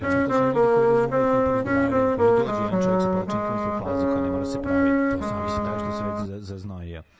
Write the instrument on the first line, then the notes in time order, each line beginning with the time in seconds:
bassoon
0.01 C#4
0.28 C4
0.53 A#3
1.10 C4
1.64 C#4
1.90 C4
2.17 A#3
2.45 G#3
2.70 F#3
3.26 G#3
3.83 C#3
4.63 C#4
5.19 G#3